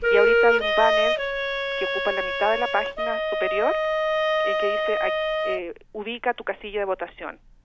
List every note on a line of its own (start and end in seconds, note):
0.02 0.60 A#4
0.60 1.17 D#5
1.17 2.94 C#5
2.96 5.59 D#5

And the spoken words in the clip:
y ahorita hay un banner que ocupa la mitad de la página superior en que dice eh, ubica tu casilla de votación.